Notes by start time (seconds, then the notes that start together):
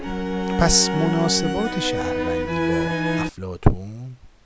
0.00 F#3 C#4 A#4 F#5
1.64 B3 D#4 B4
2.45 E3 E4 G#5
2.89 D#4